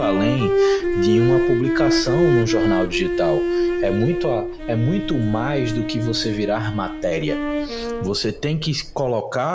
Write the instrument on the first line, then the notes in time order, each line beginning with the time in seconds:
viola
0.00 D4
0.38 G4
0.81 F4
1.63 E4
2.06 F4
2.46 E4
2.90 F4
4.57 D#4
7.26 D4
7.68 A#3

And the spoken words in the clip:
além de uma publicação num jornal digital. É muito, é muito mais do que você virar matéria. Você tem que colocar